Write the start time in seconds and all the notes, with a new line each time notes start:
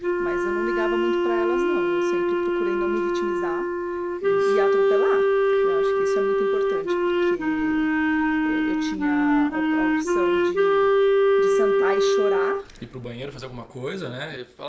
0.00 F4
4.21 G4
6.84 F4
7.37 D#4
8.97 D4
9.50 D#4
10.03 F4
10.54 G4